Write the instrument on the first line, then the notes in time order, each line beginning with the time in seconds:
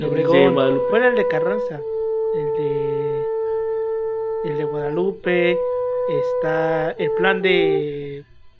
horn
0.00 B4
1.74 A4
5.23 B4
6.96 A4
7.39 G4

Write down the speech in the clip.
de Obregón. Guadalupe. ¿Cuál era el de Carranza? El de. El de Guadalupe. Está el plan de.